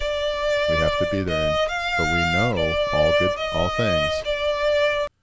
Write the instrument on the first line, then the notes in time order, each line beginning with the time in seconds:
violin
0.00 D5
1.28 D#5
1.68 F5
2.56 D5
3.36 D#5
4.24 D5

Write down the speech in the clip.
We have to be there and but we know all good all things.